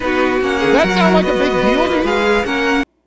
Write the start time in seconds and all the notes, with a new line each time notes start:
0.00 B3 D#4 F#4 B4
0.41 A#3 C#4 F#5
0.59 G#4
0.80 F#3 F#4 A#4
1.21 B3 B4 D#5
1.87 A#3
2.03 G#3 G#4 F5
2.44 A#3 C#4 A#4 F#5